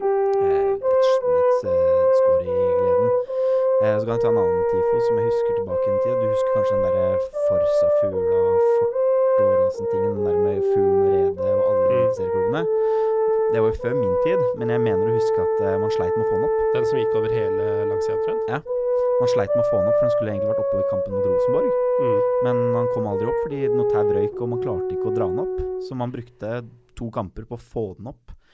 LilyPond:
\new Staff \with { instrumentName = "horn" } { \time 4/4 \tempo 4 = 74 g'4 c''8 b'8 c''4 b'4 | c''4 ais'2 c''4~ | c''4 d''4 ais'4 c''4 | ais'8 gis'8 g'4 c''4 ais'8 a'8~ |
a'4 b'4 a'2~ | a'2. b'4 | d''4 cis''4 b'2~ | b'8 ais'8 gis'4 fis'2 | }